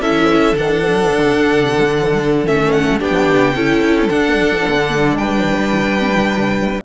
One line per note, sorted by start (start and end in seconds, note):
0.00 0.55 C#4
0.00 0.55 E4
0.00 2.98 A4
0.00 0.55 E5
0.55 2.45 D4
0.55 1.65 D4
0.55 2.46 F#5
1.65 2.46 D3
2.45 3.01 A3
2.45 2.99 C#4
2.45 2.71 E5
2.71 2.98 F#5
2.98 3.55 B3
2.98 3.53 D4
2.98 3.53 G4
2.98 4.09 G5
3.55 4.09 C#4
3.55 4.10 E4
3.55 5.18 A4
4.09 4.65 D4
4.09 6.81 D4
4.09 5.17 F#5
4.67 5.17 D3
5.17 6.81 G3
5.17 6.81 B4
5.17 6.80 G5